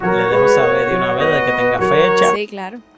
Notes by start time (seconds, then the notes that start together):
0.00 F#3 F#4 A#4 C#5
0.30 G#3 B4
0.59 A#3 C#5
0.90 F#3
1.18 B3 D#5
1.50 B4
1.78 F#3 A#4 C#5